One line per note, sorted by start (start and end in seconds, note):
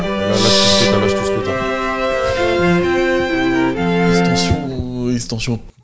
0.00 1.41 G3
0.00 2.34 G4
0.00 1.42 B4
0.00 1.40 D5
1.41 2.10 C4
1.41 3.51 C5
1.41 2.34 E5
2.12 2.35 A#3
2.34 2.58 A3
2.34 3.28 F4
2.34 2.80 F5
2.58 2.82 F3
2.82 3.29 C4
2.82 3.75 G5
3.28 3.77 C3
3.28 3.75 E4
3.52 3.73 A#4
3.73 4.70 F3
3.73 4.68 C4
3.73 4.66 A4
3.73 4.68 F5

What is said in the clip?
Et là, lâche tout ce que t'as, lâche tout ce que t'as. Extension, extension